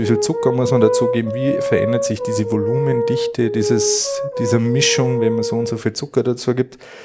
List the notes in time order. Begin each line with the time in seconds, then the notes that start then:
0.00 G#4
0.30 A#4
0.58 B4
1.23 C#5
2.17 B4
2.42 A#4
3.39 G#4
4.01 C#5
4.32 B4
4.61 A#4